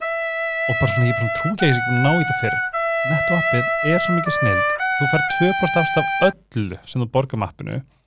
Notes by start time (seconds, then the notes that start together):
0.00 E5
1.58 F#5
2.72 E5
4.25 D5
4.78 F#5
5.29 G5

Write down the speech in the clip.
og bara svona, ég bara svona trú ekki að ég sé ekki ná í þetta fyrr. Netto appið er svo mikið snild. Þú fær 2% afslut af öllu sem þú borgum appinu